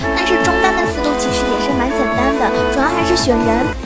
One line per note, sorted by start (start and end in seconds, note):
0.00 0.94 A3
0.00 0.93 C#4
0.00 3.73 E4
0.00 0.93 A4
0.93 1.88 G#3
0.93 1.87 B3
0.93 1.87 B4
1.87 2.34 A3
1.87 2.79 A3
1.87 2.34 C#5
2.34 2.81 B3
2.34 2.79 B4
2.79 3.73 A2
2.79 3.26 C#4
2.79 3.26 A4
3.26 3.73 D4
3.26 3.73 B4